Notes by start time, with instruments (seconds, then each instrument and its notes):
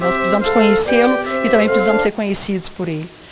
0.00 tuba C4, trombone G4, horn C5, trumpet E5
0.41 tuba A3, trombone A4, trumpet F5
0.84 tuba B3, trombone G4, horn D5, trumpet G5
1.25 tuba C4, horn C5, trumpet E5
1.48 tuba B3
1.66 tuba A3, trombone C4, trumpet F5
1.87 trombone D4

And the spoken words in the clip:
Nós precisamos conhecê-lo e também precisamos ser conhecidos por Ele.